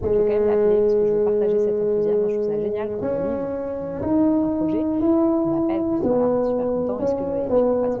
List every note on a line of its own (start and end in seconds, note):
0.01 3.01 G#3
3.01 4.01 C#4
4.01 5.00 D#4
5.00 6.00 E4
6.03 6.98 B3
6.98 7.48 C#4
7.49 7.99 B3